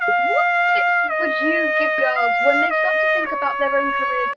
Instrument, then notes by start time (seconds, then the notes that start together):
trumpet
0.00 F5
1.09 D#5
2.15 F5
2.70 D#5
3.25 C#5